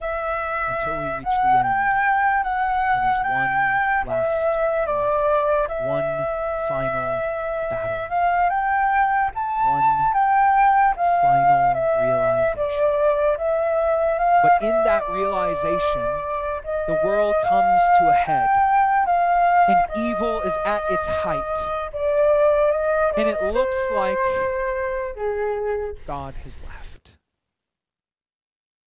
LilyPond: \new Staff \with { instrumentName = "flute" } { \time 4/4 \tempo 4 = 74 e''4. fis''8 g''4 fis''4 | g''4 e''4 d''4 e''4~ | e''2 f''8 g''4 a''8~ | a''8 g''4 f''4 e''4 d''8~ |
d''8 e''4 f''8 e''8 d''4.~ | d''8 dis''4 f''4 g''4 f''8~ | f''8 dis''2~ dis''8 d''4 | dis''8 d''16 dis''16 c''2 gis'4 | }